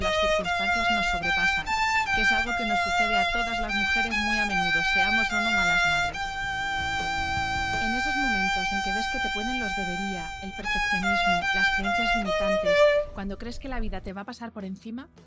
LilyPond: \new Staff \with { instrumentName = "violin" } { \time 4/4 \tempo 4 = 147 dis''4 f''2 g''4 | a''4 g''4 f''2~ | f''4 g''4 gis''4 g''4~ | g''4 f''2 g''4~ |
g''1~ | g''1~ | g''2 gis''4 f''4 | g''4 f''4 dis''4 d''4 | }